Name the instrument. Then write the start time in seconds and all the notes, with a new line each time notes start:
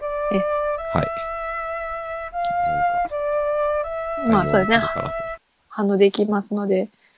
flute
0.00 D5
0.77 E5
2.31 F5
3.10 D5
3.83 E5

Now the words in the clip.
えはい。何か、まあそうですね。反応できますので。